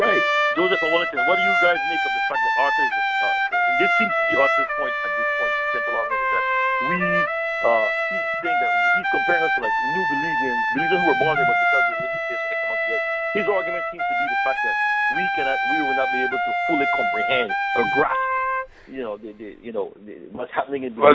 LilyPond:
\new Staff \with { instrumentName = "trumpet" } { \time 4/4 \tempo 4 = 103 d''4 e''4 f''4 g''4 | a''4 g''4 f''4 e''4 | d''2~ d''8 c''4. | d''8 e''2 f''4 g''8~ |
g''8 a''2 g''4 f''8~ | f''8 e''2.~ e''8 | f''8 g''8 gis''4 g''2 | f''2 g''4 c''4 | }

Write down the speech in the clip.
Right. Joseph Wellington, what do you guys make of the fact that Arthur is? Uh, this seems to be Arthur's point at this point. The central argument is that we. Uh, he's saying that he's comparing us to like new Belizeans, Belizeans who were born there, but because we're in the states for X amount years. His argument seems to be the fact that we cannot, we will not be able to fully comprehend or grasp you know, the, the, you know, the, what's happening in Belize.